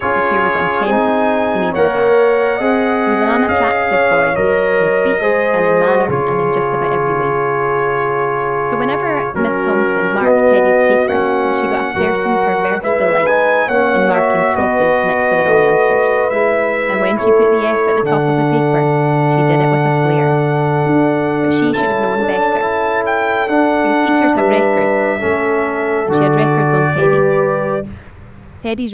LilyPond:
<<
  \new Staff \with { instrumentName = "trumpet" } { \time 4/4 \tempo 4 = 69 cis''4 gis''4 fis''2 | f''4 dis''2 cis''4~ | cis''2~ cis''8. ais'4 dis''16~ | dis''8. fis''2 e''8 gis''8 fis''16~ |
fis''16 e''8 dis''2 e''4 cis''16~ | cis''8. fis''2.~ fis''16~ | fis''4 a''4. g''8 fis''4 | e''2 d''2 | }
  \new Staff \with { instrumentName = "horn" } { \time 4/4 gis'2 cis''4 dis''4~ | dis''8 cis''4. c''4 gis'4~ | gis'2~ gis'8. fis'4~ fis'16~ | fis'4.~ fis'16 ais'4 b'4 cis''16~ |
cis''8. b'2. a'16~ | a'1~ | a'1 | b'4 a'2 b'4 | }
  \new Staff \with { instrumentName = "trombone" } { \time 4/4 f'4 dis'4 ais'4 gis'4~ | gis'4 ais'4 gis'8. fis'16 f'4~ | f'2~ f'8. cis'4 b16~ | b8. cis'4 fis'4 e'8 dis'8 cis'16~ |
cis'16 fis'2~ fis'8 e'4~ e'16~ | e'8. d'2.~ d'16~ | d'4 e'8 d'8 e'4 d'4~ | d'4 cis'4 fis'4 g'4 | }
  \new Staff \with { instrumentName = "tuba" } { \time 4/4 cis'4 c'4 ais4 c'4 | cis'4 fis4 gis4 cis4~ | cis2~ cis8. fis4 b16~ | b8. ais4 fis4 gis4 ais16~ |
ais8. b4 a4 gis4 a16~ | a8. d2.~ d16 | d'4 cis'2 d'4 | g4 a4 d4 g4 | }
>>